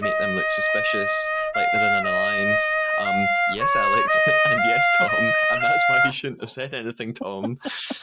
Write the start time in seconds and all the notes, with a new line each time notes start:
0.01 D#5
1.53 F5
2.03 D#5
3.04 F5
3.59 C#5
4.07 D#5
4.57 F5
5.08 D#5
5.59 F5